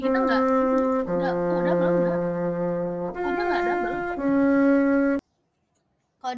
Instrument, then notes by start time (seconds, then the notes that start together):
bassoon
0.00 C4
1.06 F3
3.13 F4
4.17 C#4